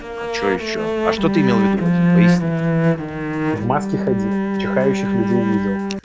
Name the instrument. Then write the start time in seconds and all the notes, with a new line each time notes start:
cello
0.00 A#3
0.59 A3
1.17 G3
1.80 F3
2.39 E3
2.98 D#3
3.58 G3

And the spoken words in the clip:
А что еще? А что ты имел в виду, Вадим? Поясни. В маске ходил, чихающих людей видел.